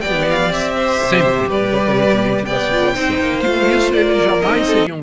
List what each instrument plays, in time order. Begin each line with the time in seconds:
0.00 cello B3, viola G4, violin D5 G5
0.30 violin F5
0.50 cello C4, violin E5
0.76 violin C5
1.02 cello C3
1.48 cello G3, violin B4 D5
2.44 cello B3, violin D5 G5
2.71 viola F4
2.93 cello C4, viola D#4, violin C5
3.20 cello A#3
3.41 cello A3, viola F4, violin F5
3.92 cello A#3, violin D5
4.12 violin A#4
4.41 cello C4, viola D#4, violin D#5
4.66 violin A4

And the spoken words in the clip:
com eles sempre, independentemente da situação, e que por isso eles jamais seriam